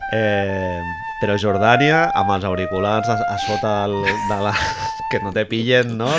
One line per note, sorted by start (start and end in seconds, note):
0.00 0.45 G5
0.46 1.43 A5
1.46 1.90 F5
1.90 2.38 G5
2.45 2.91 D#5
2.91 3.37 F5
3.37 3.61 G5
3.61 3.85 G#5
3.91 4.36 A#5
4.36 5.32 A5